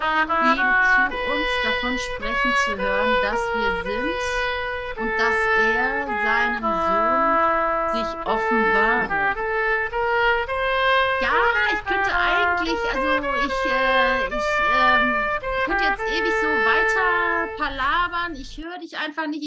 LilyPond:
\new Staff \with { instrumentName = "oboe" } { \time 4/4 \tempo 4 = 109 dis'8 e'8 fis'4 b'2 | cis''4 b'4 ais'4 b'4~ | b'4 a'2 gis'4 | e'2. a'4~ |
a'8 g'8 a'4 ais'4 c''4~ | c''8 ais'8 gis'8 g'8 f'4 ais'8 c''8 | cis''8 c''4. d''2 | c''8 g'8 a'2. | }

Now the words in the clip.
ihn zu uns davon sprechen zu hören, dass wir sind und dass er seinem Sohn sich offenbare. Ja, ich könnte eigentlich, also ich, äh, ich ähm, könnte jetzt ewig so weiter palabern. Ich höre dich einfach nicht.